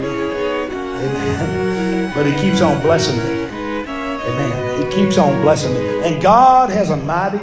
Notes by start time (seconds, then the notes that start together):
0.00 C#4 E4 G#4 C#5
0.32 B3 D#4
0.67 A#3 C#4 F#4 F#5
1.03 G#3 G#4
1.38 F#3 F#4 A#4
1.76 E4
2.10 B3 D#4 B4
2.47 C#4 E4
2.79 D#4 F#4 A#4
3.13 C#4 E4
3.49 G#3 D#4 B4
3.84 A#3 C#4 C#5 E5
4.17 B3 D#4 D#5
4.37 E4
4.53 F#4 B4
4.89 F#3 C#5
5.23 E4 A#4
5.58 G#3 D#4 G#4 B4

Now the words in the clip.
you. Amen. But he keeps on blessing me. Amen. He keeps on blessing me. And God has a mighty